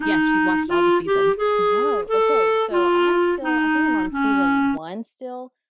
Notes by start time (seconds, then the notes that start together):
0.00 D#4
0.67 F4
1.04 G4
1.36 G#4
2.07 A4
2.70 F4
3.41 D#4
4.10 C#4